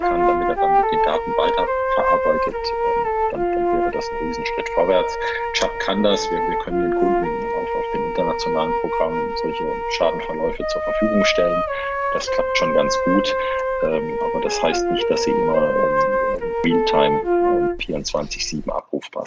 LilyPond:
\new Staff \with { instrumentName = "flute" } { \time 4/4 \tempo 4 = 108 f'4 g'8 a'8 ais'4 c''4~ | c''8 ais'4 a'8 f'4 ais'4~ | ais'2. a'4 | f'4 ais'2.~ |
ais'2. dis''4~ | dis''4 cis''4 c''2~ | c''4 ais'4 gis'8 f'8 ais'4 | c''4. ais'8 a'4 f'4 | }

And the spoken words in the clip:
kann, damit er dann mit den Daten weiterverarbeitet, ähm, dann, dann wäre das ein Riesenschritt vorwärts. Chubb kann das. Wir, wir können den Kunden auf, auf dem internationalen Programm solche Schadenverläufe zur Verfügung stellen. Das klappt schon ganz gut. Ähm, aber das heißt nicht, dass sie immer ähm, Realtime ähm, 24-7 abrufbar